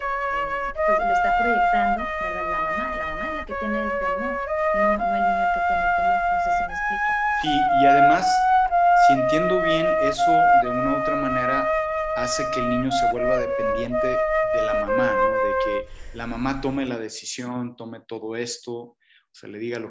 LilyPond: \new Staff \with { instrumentName = "flute" } { \time 4/4 \tempo 4 = 121 cis''4. dis''8 f''2 | dis''2. cis''4~ | cis''4 dis''4 f''2~ | f''4. gis''4. fis''8 f''8~ |
f''8 fis''4 f''4 dis''4.~ | dis''8 f''4 dis''2~ dis''8~ | dis''2 f''8 dis''8 cis''4 | dis''2 c''2 | }